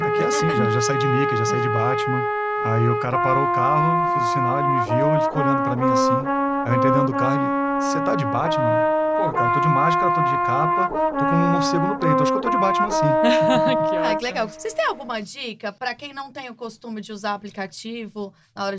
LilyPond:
\new Staff \with { instrumentName = "trombone" } { \time 4/4 \tempo 4 = 135 gis'1~ | gis'2. f'4~ | f'2. dis'4 | cis'4 c'4 cis'4 c'4 |
cis'2. dis'4~ | dis'4 f'2.~ | f'8 dis'8 cis'2 c'4 | f'4 dis'2. | }